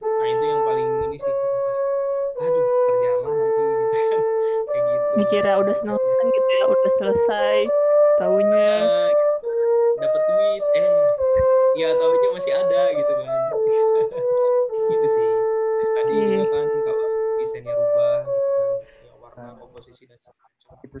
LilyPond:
\new Staff \with { instrumentName = "horn" } { \time 4/4 \tempo 4 = 102 a'2 cis''2 | b'4. a'2~ a'8 | d''2 c''2 | ais'8 c''8 d''4 dis''4 d''4 |
ais'4 dis''4 d''4 c''4 | b'4 cis''4 d''8 e''8 a'4 | b'4 a'2.~ | a'2 d''4 cis''4 | }